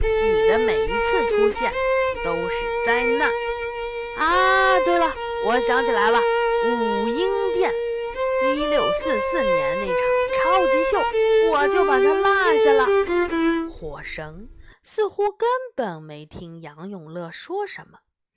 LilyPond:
\new Staff \with { instrumentName = "violin" } { \time 4/4 \tempo 4 = 140 a'2 ais'4 gis'8 ais'8 | c''4 ais'2.~ | ais'2 c''2 | ais'1~ |
ais'2. c''4 | d''4 c''2 b'4 | c''4. ais'8 a'4 g'4~ | g'4 a'4 g'8 f'8 e'4 | }